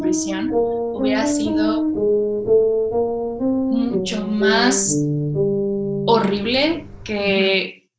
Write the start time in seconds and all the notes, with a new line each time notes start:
0.00 D#4
0.52 A#3
0.98 C4
1.20 D4
1.45 D#4
1.95 G#3
2.46 A3
2.91 A#3
3.39 C4
3.92 F#3
4.38 G3
4.87 D3
5.34 G3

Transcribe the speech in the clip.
prisión hubiera sido mucho más horrible que,